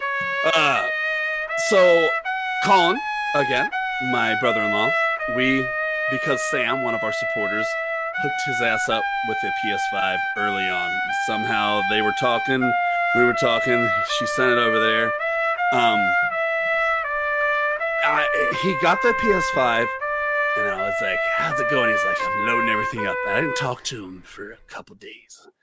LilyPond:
\new Staff \with { instrumentName = "trumpet" } { \time 4/4 \tempo 4 = 81 cis''4 dis''4 e''4 fis''4 | gis''4 fis''4 e''4 dis''4~ | dis''4 e''2 fis''4 | g''2 fis''4 g''4~ |
g''4 f''4 e''4 d''4~ | d''8 e''8 f''4 e''4 d''4 | e''8 d''8 c''2 d''4 | e''4 d''4 c''4 b'4 | }